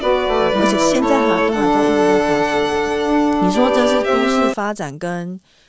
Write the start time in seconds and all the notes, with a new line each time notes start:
0.00 B3 F#4 B4 D5
0.28 A3
0.51 G3 E4
0.78 E3
0.99 A3 A4 C#5
1.51 D3 D4 F#5
3.05 D4
3.52 B3 G4 D5
4.04 C4 E5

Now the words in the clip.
嗯，而且现在还都还在一直在发生呢。你说这是都市发展跟